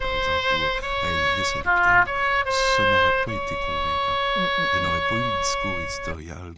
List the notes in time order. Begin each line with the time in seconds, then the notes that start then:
0.00 C5
0.81 C#5
1.64 F4
2.06 C#5
2.45 C5
3.27 C#5